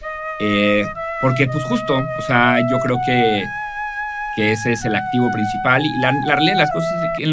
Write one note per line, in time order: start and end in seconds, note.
0.01 0.94 D#5
0.94 1.42 E5
1.45 2.41 D#5
2.42 2.90 E5
2.91 3.36 F#5
3.36 4.80 G#5
4.80 5.76 F#5
5.76 6.24 G#5
6.24 6.71 F#5
6.71 7.18 E5